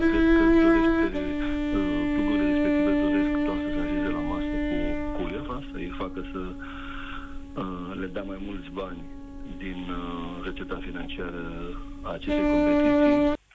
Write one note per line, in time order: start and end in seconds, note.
0.00 1.09 E4
1.13 5.47 D4
5.47 12.28 C#4
12.28 13.35 D4